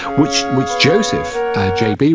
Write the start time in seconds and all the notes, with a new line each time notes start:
0.00 C#4 G#4 C#5 F5
0.66 B3
1.30 A#3 A#4 F#5